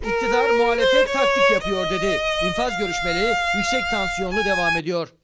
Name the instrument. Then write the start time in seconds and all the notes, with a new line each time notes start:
violin
0.03 A#4
0.78 C5
1.06 C#5
1.60 D#5
2.67 F5
4.31 G#5